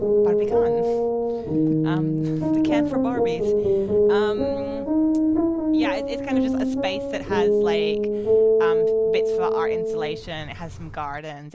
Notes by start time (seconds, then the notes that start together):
0.00 G#3
0.50 A#3
1.47 D#3
2.41 D#4
2.69 D4
2.90 C4
3.16 A#3
3.38 G#3
3.63 G3
3.87 G#3
4.38 C#4
4.86 D#4
5.35 E4
5.57 D#4
5.81 C#4
6.29 C4
6.75 C#4
7.29 G#3
8.24 A3